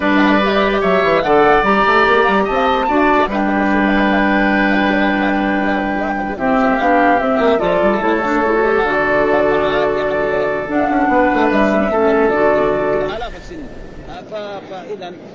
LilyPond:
<<
  \new Staff \with { instrumentName = "flute" } { \time 4/4 \tempo 4 = 146 d''2 e''4 fis''4 | ais''2 a''2 | g''1~ | g''2.~ g''8 e''8~ |
e''8 f''4 e''4 d''4 cis''8~ | cis''4. d''2~ d''8~ | d''2 fis''2 | e''2 d''2 | }
  \new Staff \with { instrumentName = "oboe" } { \time 4/4 b'2 cis''4 d''4~ | d''2 dis''4 d''4 | b'1~ | b'2.~ b'8 g'8~ |
g'2~ g'8 a'4.~ | a'1~ | a'2. b'4~ | b'4 a'2. | }
  \new Staff \with { instrumentName = "clarinet" } { \time 4/4 d'4 g'2 a'4 | g'2. fis'4 | d'1~ | d'2.~ d'8 c'8~ |
c'8 d'4 c'4 f'4 e'8 | d'8 e'16 fis'16 g'8 fis'2~ fis'8~ | fis'2 d'2~ | d'4 cis'4 fis'2 | }
  \new Staff \with { instrumentName = "bassoon" } { \time 4/4 g2 fis8 e8 d4 | g8 a8 ais8 g8 c'4 d'4 | g1~ | g2.~ g8 c'8~ |
c'8 b4 c'8 ais8 f8 g8 a8~ | a4. d2~ d8~ | d2 d'8 cis'8 b8 a8 | g4 a4 d2 | }
>>